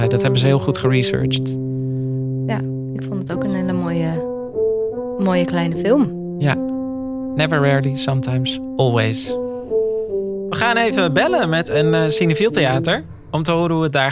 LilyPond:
\new Staff \with { instrumentName = "tuba" } { \time 4/4 \tempo 4 = 149 g4 fis4 g4 c4~ | c1~ | c16 c'2 b4 a8.~ | a16 b4 c'4 f4.~ f16~ |
f16 c'2.~ c'8.~ | c'2. b4 | a4 g2 c'4 | b4 a2 d8 e8 | }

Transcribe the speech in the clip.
Eh, dat hebben ze heel goed geresearched. Ja, ik vond het ook een hele mooie, mooie kleine film. Ja. Never rarely, sometimes, always. We gaan even bellen met een uh, Cinefiel Theater om te horen hoe het daar